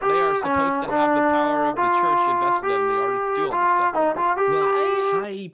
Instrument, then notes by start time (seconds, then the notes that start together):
trombone
0.01 G4
0.43 C#4
0.90 D4
1.76 F4
2.62 G4
3.51 F4
3.94 D#4
4.16 F4
4.36 G4